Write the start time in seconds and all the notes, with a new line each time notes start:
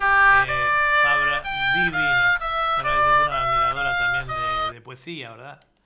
0.00 G4
0.47 D5
1.43 G5
1.92 F5
2.40 E5
2.83 D5
3.30 E5
3.75 F5
4.28 D#5